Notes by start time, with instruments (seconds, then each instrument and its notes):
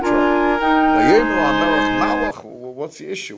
0.00 bassoon D4, clarinet F4, oboe A#4, flute G#5
0.60 bassoon D#4, clarinet D#4, flute G5
1.15 bassoon G#3, oboe C5, flute G#5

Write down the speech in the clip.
try. What's the issue?